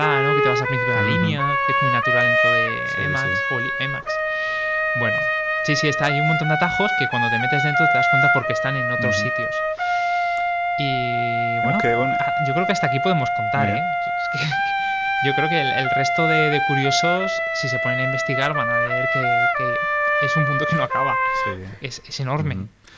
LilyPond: \new Staff \with { instrumentName = "trumpet" } { \time 4/4 \tempo 4 = 89 gis'4 b'4 cis''4 dis''4 | cis''2 dis''2~ | dis''4 f''8 fis''4 gis''8 fis''8 f''8~ | f''8 dis''2 f''4.~ |
f''1~ | f''4. g''2 f''8~ | f''8 g''8 f''8 e''2 d''8 | e''8 f''8 d''2 c''4 | }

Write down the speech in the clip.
A, ¿no? Que te vas al principio de la línea, que es muy natural dentro de Emacs o Emacs. Bueno, sí, sí, está hay un montón de atajos que cuando te metes dentro te das cuenta porque están en otros sitios. Y bueno, ah, yo creo que hasta aquí podemos contar, ¿eh? yo creo que el, resto de, curiosos, si se ponen a investigar, van a ver que, es un punto que no acaba. Es, enorme.